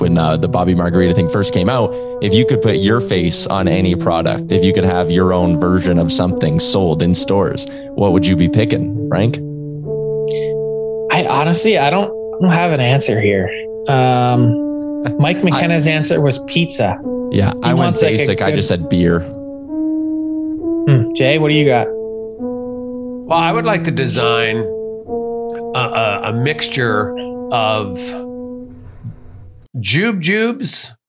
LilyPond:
\new Staff \with { instrumentName = "tuba" } { \time 4/4 \tempo 4 = 67 b,4 b4. a8 g8 fis8 | e4 a4 d'8 c'8 b4 | cis'4 d'4 d4 a4~ | a1 |
d'2 cis'4 b4 | a4 cis'4 dis'4 e'4 | a4 b4 e4 a4 | ais2 b2 | }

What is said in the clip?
when uh, the Bobby Margarita thing first came out. If you could put your face on any product, if you could have your own version of something sold in stores, what would you be picking, Frank? I honestly, I don't, I don't have an answer here. Um, Mike McKenna's I, answer was pizza. Yeah, he I went basic. Like good... I just said beer. Hmm. Jay, what do you got? Well, I would like to design a, a, a mixture of jube jubes